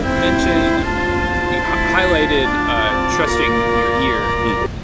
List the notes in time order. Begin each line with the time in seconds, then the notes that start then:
0.00 C4 E4 C5 G5
0.82 F4 A5
1.61 E4
2.43 D4 D5
2.84 C4
3.26 A#3 A#5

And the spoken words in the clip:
mentioned you h- highlighted uh, trusting your ear. Mm.